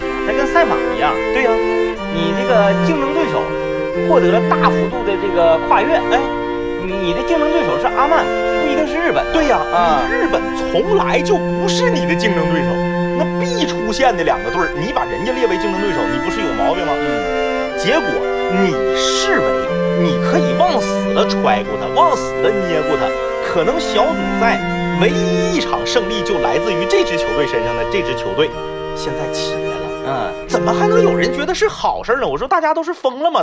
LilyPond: <<
  \new Staff \with { instrumentName = "violin" } { \time 4/4 \tempo 4 = 61 c''2 d''4 c''4~ | c''4 ais'2 d''4 | f''4 g''2 a''4~ | a''2~ a''8 g''8 a''4~ |
a''4 f''4 g''8 f''8 e''4 | d''2 e''2 | f''4. dis''8 d''2~ | d''4 dis''2 c''4 | }
  \new Staff \with { instrumentName = "violin" } { \time 4/4 g'4 a'4 ais'2 | a'4 f'2 ais'4 | c''4 d''4 c''2~ | c''1 |
e''4 d''2 c''4~ | c''4 b'4 c''2~ | c''4 ais'8 a'8 ais'2~ | ais'2. gis'4 | }
  \new Staff \with { instrumentName = "viola" } { \time 4/4 e'4. f'8 g'2 | f'8 dis'8 d'2 f'4~ | f'2 e'4 f'4~ | f'1 |
e'4 a'4 g'2 | a'4 g'2. | c'4 f'2.~ | f'4 g'2 f'4 | }
  \new Staff \with { instrumentName = "cello" } { \time 4/4 c'8 b8 a4 g8 f8 dis4 | f4 ais,2 ais4 | a4 ais4 c'4 f4~ | f2 f'4. e'8 |
d'8 cis'8 d'8 c'8 b4 c'4 | f4 g4 c4 c'8 ais8 | a8 g8 f4 ais2 | ais,4 dis2 f4 | }
>>